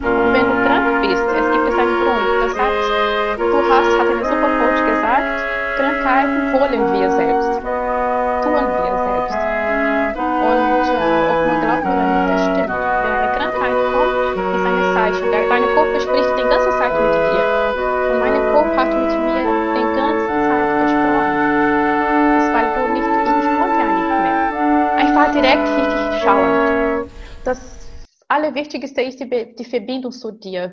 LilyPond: <<
  \new Staff \with { instrumentName = "flute" } { \time 4/4 \tempo 4 = 71 ais'4. c''8 cis''4 dis''4 | cis''4 dis''4 e''2 | fis''4 dis''2 e''4 | fis''4 gis''4 fis''8 e''8 dis''4~ |
dis''4 cis''2 dis''4 | e''4 dis''4 e''4 cis''4 | fis''2. a''4~ | a''8 g''8 fis''4 e''2 | }
  \new Staff \with { instrumentName = "oboe" } { \time 4/4 f'2 ais'4 c''4 | ais'4 gis'2. | fis'2. gis'4 | b'2 ais'4 fis'4 |
b'4 ais'4 cis''4 b'4~ | b'2. a'4~ | a'1~ | a'2 b'4 cis''4 | }
  \new Staff \with { instrumentName = "clarinet" } { \time 4/4 cis'4. dis'8 f'8 fis'8 gis'4 | f'4 dis'4 cis'2~ | cis'4 b2~ b8 cis'8 | dis'4 e'8 dis'8 cis'4 b4 |
fis'1 | gis'4 fis'4 e'2 | d'2. e'8 d'8 | e'4 d'2 cis'4 | }
  \new Staff \with { instrumentName = "bassoon" } { \time 4/4 ais,4 ais2 gis4 | ais4 c'4 cis'2 | ais4 b2 gis4 | b4 e4 fis4 b,4 |
b4 fis4 ais4 b4 | e8 gis8 b8 a8 gis4 a4 | d2 d'4 cis'4~ | cis'4 d'4 gis4 ais4 | }
>>